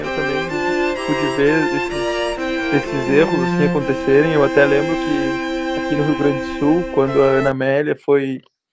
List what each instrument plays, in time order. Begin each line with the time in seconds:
0.00 cello C4, viola G4, violin C5 G5
0.49 cello D4, viola F4, violin A5
0.95 cello E4, viola G4, violin A#5
1.41 cello F4, viola F4, violin A5
1.90 cello A#3, violin D5 A#5
2.36 cello C4, viola E4, violin C5 G5
2.59 cello A#3
2.84 cello A3, viola F4, violin A5
3.07 cello G3
3.30 cello F3
3.78 cello C4, viola E4, violin G5
7.04 viola A4, violin E5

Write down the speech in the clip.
Eu também pude ver esses, esses erros assim acontecerem. Eu até lembro que aqui no Rio Grande do Sul, quando a Ana Amélia foi